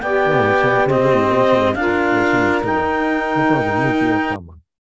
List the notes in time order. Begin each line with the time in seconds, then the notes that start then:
0.00 B3 G4 D5 G5
0.87 C4 C5 D#5
1.74 D4 F4 A#4 F5
2.61 D#4 G5